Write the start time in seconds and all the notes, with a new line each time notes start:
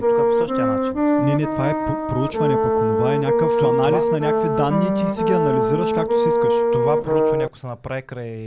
0.00 A#3
0.46 C4
0.93 D4
1.40 D#4
2.32 A3
3.24 A#3
4.19 A3
4.68 G3
5.15 A3
6.07 A#3
7.05 D#3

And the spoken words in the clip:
И тук е по същия начин. Не, не, това е проучване, пък онова е някакъв То- анализ това- на някакви данни и ти си ги анализираш както си искаш. Това проучване, ако се направи край